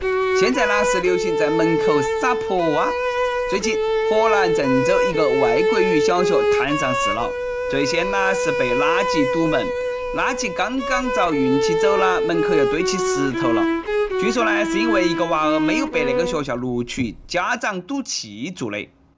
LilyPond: \new Staff \with { instrumentName = "violin" } { \time 4/4 \tempo 4 = 117 fis'4 b'4 a'2~ | a'4 b'2 a'4~ | a'4 b'4 a'2 | gis'4 cis''4 b'2~ |
b'1~ | b'4 cis''8 b'8 a'2 | gis'4 fis'4 e'4 gis'8 fis'8 | e'2 dis'4 b4 | }